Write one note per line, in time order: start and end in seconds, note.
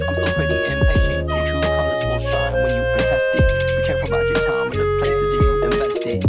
0.00 1.25 C#5
1.26 2.21 D#5
2.22 2.51 C#5
2.51 4.07 C5
4.07 4.71 A#4
4.73 5.98 G#4